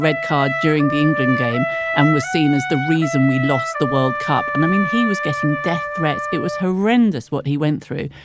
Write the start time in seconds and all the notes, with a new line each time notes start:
0.00 E5
0.78 D5
1.53 E5
2.23 F#5
3.01 E5
3.73 D5